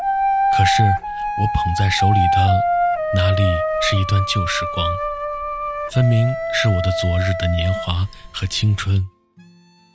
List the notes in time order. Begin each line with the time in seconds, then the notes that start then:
0.00 G5
1.01 G#5
1.98 G5
2.47 F5
2.96 D#5
3.94 D5
5.92 E5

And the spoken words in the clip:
可是我捧在手里的，哪里是一段旧时光？分明是我的昨日的年华和青春。